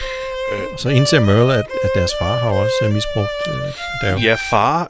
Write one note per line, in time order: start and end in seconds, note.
0.00 0.83 C5
0.86 1.24 D5
1.24 1.66 D#5
1.69 2.08 C5
2.08 2.50 D5
2.50 2.91 C5
2.91 3.74 D5
3.76 4.16 F5
4.16 4.58 G5